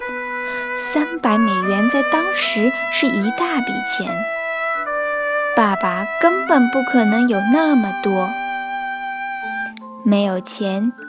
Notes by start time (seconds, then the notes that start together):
0.00 B4
1.23 C#5
1.62 D5
2.41 E5
3.23 F#5
4.05 E5
4.85 D5
5.71 E5
6.46 F#5
7.32 G5